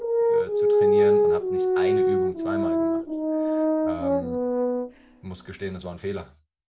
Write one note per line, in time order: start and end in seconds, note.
0.00 0.46 A#4
0.46 1.40 G#4
1.40 2.33 F#4
2.34 3.04 E4
3.07 3.98 D#4
3.98 4.21 C#4
4.21 4.91 B3